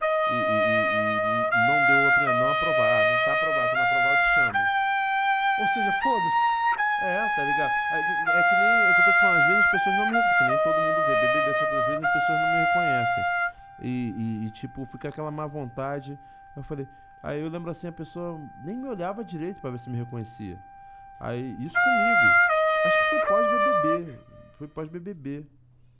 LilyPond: \new Staff \with { instrumentName = "trumpet" } { \time 4/4 \tempo 4 = 80 dis''2 f''4 dis''4~ | dis''4 f''4 g''2 | ais''4 gis''2 f''4~ | f''4 g''8 f''8 dis''2 |
f''2 g''2~ | g''1~ | g''1~ | g''4 f''4 dis''4 d''4 | }